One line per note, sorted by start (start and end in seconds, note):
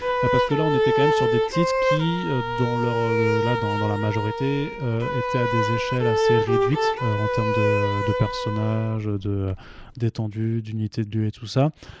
0.00 0.50 B4
0.50 1.50 A4
1.51 1.99 C5
1.99 4.99 A#4
5.00 5.99 B4
5.99 6.47 A4
6.47 6.72 G4
6.74 6.97 A4
6.97 8.97 B4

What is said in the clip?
parce que là, on était quand même sur des titres qui, dans leur là, dans, dans la majorité, étaient à des échelles assez réduites en termes de, de personnages, de d'étendue, d'unité de lieu et tout ça.